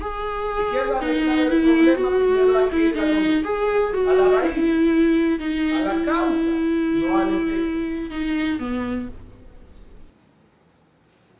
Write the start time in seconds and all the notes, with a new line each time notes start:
0.00 G#4
1.01 D#4
1.50 E4
1.95 F#4
2.72 E4
2.94 D#4
3.44 G#4
3.93 F#4
4.41 E4
5.39 D#4
5.90 E4
8.10 D#4
8.59 B3